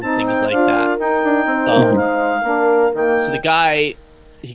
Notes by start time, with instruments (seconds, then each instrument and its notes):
0.00 bassoon C4, saxophone D#4, horn C5, clarinet A5
0.25 clarinet G5
0.49 bassoon D4, saxophone F4, clarinet F5
0.75 horn A#4
0.98 saxophone D#4, bassoon D#4, clarinet G5
1.24 bassoon D4
1.46 bassoon C4, horn C5
1.69 bassoon A#3
1.95 bassoon G#3, clarinet F5
2.41 bassoon A#3, saxophone D4, horn A#4
2.93 bassoon D#3, saxophone A#3, clarinet G5